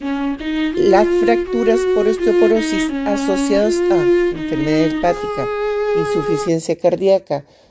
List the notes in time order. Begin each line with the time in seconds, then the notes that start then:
0.00 C#4
0.39 D#4
0.73 F4
1.45 F#4
2.18 F4
2.54 D#4
2.89 C#4
3.62 F4
4.35 D#4
5.04 G#4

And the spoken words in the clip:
las fracturas por osteoporosis asociadas a enfermedad hepática, insuficiencia cardíaca,